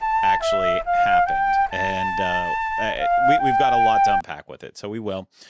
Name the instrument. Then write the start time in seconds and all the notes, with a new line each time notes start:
flute
0.00 A5
0.40 E5
0.85 F5
1.25 G5
1.70 A5
2.98 F5
3.38 G5